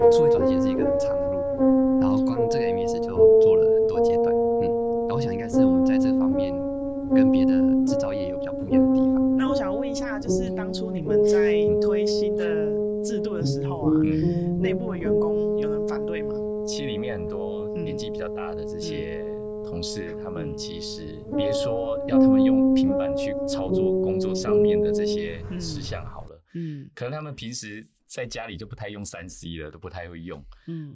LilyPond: \new Staff \with { instrumentName = "tuba" } { \time 4/4 \tempo 4 = 76 ais8 c'8 cis'4 c'4 ais4 | a4 ais2 c'4 | cis'4 c'4 cis'4 c'4 | cis'4 fis4 gis2~ |
gis4 cis8 dis8 f8 fis8 gis4~ | gis1~ | gis2. cis'4 | c'4 cis'4 fis4 gis4 | }